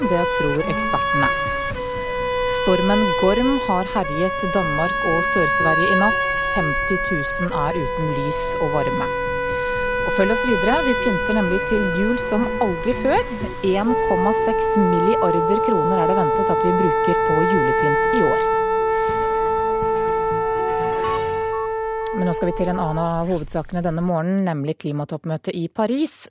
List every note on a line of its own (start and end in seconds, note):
0.00 0.58 B4
0.58 1.73 C#5
1.74 4.02 B4
4.02 7.48 C#5
7.49 13.84 B4
13.85 23.08 A4